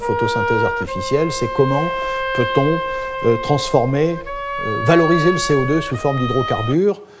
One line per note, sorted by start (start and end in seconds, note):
0.00 0.85 A#4
0.86 4.24 C5
4.24 5.93 C#5
5.93 6.75 D#5